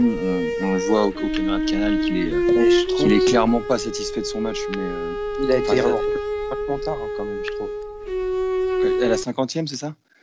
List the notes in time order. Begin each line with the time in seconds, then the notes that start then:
0.00 A#4
1.15 D#4
2.30 F4
2.85 F#4
3.47 G#4
8.07 F#4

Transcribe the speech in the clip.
On, on, le voit aux, caméras de canal qu'il est, qu'il est clairement pas satisfait de son match. Mais il a été vachement tard hein, quand même, je trouve. À la cinquantième, c'est ça?